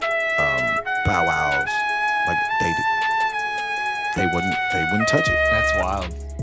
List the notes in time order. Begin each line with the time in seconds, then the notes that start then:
0.01 E5
0.85 F#5
1.66 G#5
2.49 A5
3.33 G#5
4.17 F#5
4.99 D#5